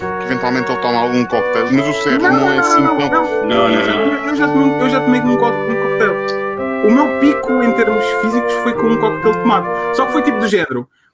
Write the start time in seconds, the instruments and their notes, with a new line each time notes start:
0.00 tuba F#3, trombone F#4, horn A#4, trumpet C#5
1.30 tuba B3, horn B4, trumpet D5
1.75 tuba C#4, trombone E4, horn A4, trumpet E5
2.17 trombone D4, tuba D4, trumpet F#5
2.83 tuba C#4
3.08 tuba B3, horn B4
3.27 tuba A3
3.48 tuba G3, trumpet E5
3.92 tuba A3, trombone C#4, horn A4
4.36 tuba D3, trombone D4, trumpet F#5
5.25 tuba G3, horn B4, trumpet D5
5.67 trombone G4
6.56 tuba C4, horn C5, trumpet E5
7.24 tuba A#3
7.43 tuba A3, trombone C4, trumpet F5
7.66 tuba G3
7.87 tuba A3, trombone F4
8.29 tuba A#3, horn A#4, trumpet D5
8.74 tuba D#3, trombone G4, trumpet C5
9.21 tuba F3, trombone F4, horn A4
9.63 tuba A#3, horn A#4, trumpet D5
9.97 trombone F#4
10.06 tuba B3, horn B4